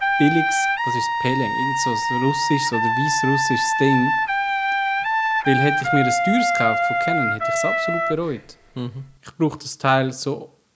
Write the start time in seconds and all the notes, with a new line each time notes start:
0.00 G5
0.77 A#5
2.72 A5
4.28 G5
5.04 A5
5.44 G5
5.83 F5
7.39 E5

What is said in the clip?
billiges, was ist Peleng, irgend so ein russisches oder weißrussisches Ding. Weil hätte ich mir ein teures gekauft von Canon, hätte ich es absolut bereut. Mhm. Ich brauche das Teil so,